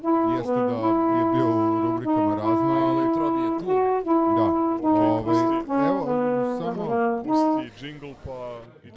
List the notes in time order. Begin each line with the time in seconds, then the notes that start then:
0.00 E4
0.41 B3
0.79 E4
2.01 D#4
2.40 E4
3.63 F#4
4.02 E4
4.80 D#4
5.23 E4
5.64 C#4
6.03 B3
6.63 A#3
6.75 G#3
6.86 A#3
7.25 D#4